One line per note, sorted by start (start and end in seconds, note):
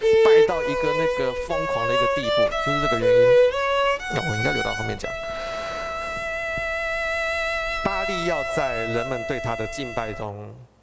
0.01 0.48 A4
0.48 1.48 B4
1.50 2.23 C#5
2.23 2.48 D5
2.51 3.01 E5
3.01 3.51 B4
3.51 3.99 C#5
3.99 4.99 F#5
5.03 10.25 E5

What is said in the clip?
拜到一个那个疯狂的一个地步，就是这个原因。那我应该留到后面讲。巴力要在人们对他的敬拜中，